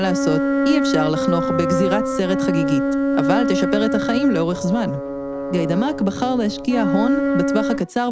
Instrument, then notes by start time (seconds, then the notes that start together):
bassoon
0.00 C#4
1.12 C4
2.22 C#4
4.49 C#3
6.67 C#4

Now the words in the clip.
לעשות, אי אפשר לחנוך בגזירת סרט חגיגית, אבל תשפר את החיים לאורך זמן. גיידמק בחר להשקיע הון בטווח הקצר